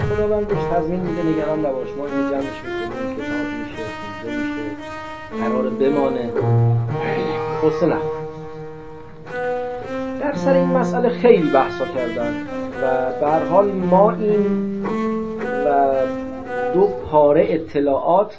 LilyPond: \new Staff \with { instrumentName = "double bass" } { \time 4/4 \tempo 4 = 113 gis4 dis4 gis2 | cis'8 dis'8 f'8 c'8 d'4 dis'4 | d'4 dis'4 a4 ais4 | ais,4 dis2.~ |
dis4. b4 c'4 f8~ | f4. f'4 e'8 d'8 c'8 | b4 c'4 f4 g4 | a4 b4 c'4 b4 | }